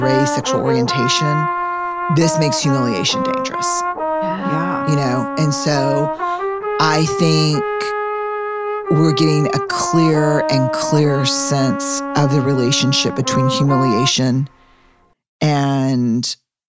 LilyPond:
\new Staff \with { instrumentName = "trombone" } { \time 4/4 \tempo 4 = 136 d'4 c'8 ais8 f'2~ | f'4 dis'4 cis'4 c'4 | f'4 dis'4 cis'2~ | cis'4 dis'4 f'8 g'8 gis'4 |
g'4 gis'2. | g'2 f'4 dis'4~ | dis'4 cis'2.~ | cis'2 c'4 f'4 | }